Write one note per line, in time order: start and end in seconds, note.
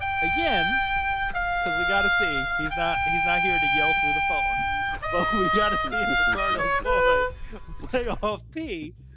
0.00 1.34 G5
1.34 2.70 F5
2.70 4.97 G5
5.01 5.90 D#5
5.90 6.36 F5
6.36 6.57 D#5
6.57 6.80 C#5
6.84 7.30 B4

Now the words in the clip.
Again, because we got to see he's not he's not here to yell through the phone, but we got to see if Ricardo's boy, playoff P,